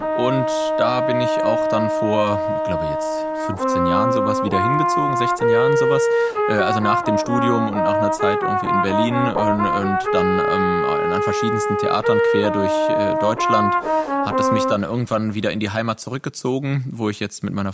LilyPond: \new Staff \with { instrumentName = "trombone" } { \time 4/4 \tempo 4 = 130 dis'1~ | dis'2.~ dis'8. c'16~ | c'4.~ c'16 f'2 ais'16~ | ais'4.~ ais'16 gis'8 fis'8 f'8 dis'8 cis'16~ |
cis'8. dis'4 gis'8 fis'8 f'8 dis'8 cis'16~ | cis'16 dis'8 f'8 fis'8 gis'2~ gis'16~ | gis'2 ais'4 dis'4~ | dis'4 f'4 dis'8 cis'8 c'4 | }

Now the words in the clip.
Und da bin ich auch dann vor, ich glaube jetzt 15 Jahren sowas wieder hingezogen, 16 Jahren sowas. Äh, also nach dem Studium und nach einer Zeit irgendwie in Berlin und, und dann ähm, an verschiedensten Theatern quer durch äh, Deutschland hat es mich dann irgendwann wieder in die Heimat zurückgezogen, wo ich jetzt mit meiner